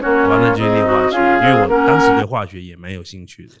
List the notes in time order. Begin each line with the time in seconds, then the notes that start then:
0.00 A#3 C#4 F#4 C#5
0.28 F4
0.58 C4 D#4 G#4 D#5
0.85 F#4
1.11 C#4 F4 G#4 F5
1.42 C4 G#4
1.67 A#3 C#4 A#4 F#5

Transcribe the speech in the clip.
好吧，那就去念化学了。因为我当时对化学也蛮有兴趣的。